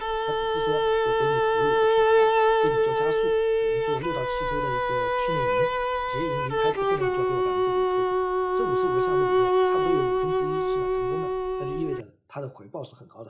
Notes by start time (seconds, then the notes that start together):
0.00 A4
4.01 B4
6.49 A4
6.75 G4
7.00 F#4